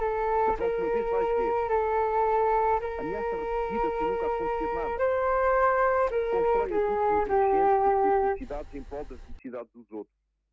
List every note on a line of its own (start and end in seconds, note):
0.00 0.56 A4
0.59 1.69 A#4
1.69 2.80 A4
2.80 4.98 A#4
4.98 6.09 C5
6.10 6.66 A#4
6.70 7.25 G#4
7.28 8.39 G4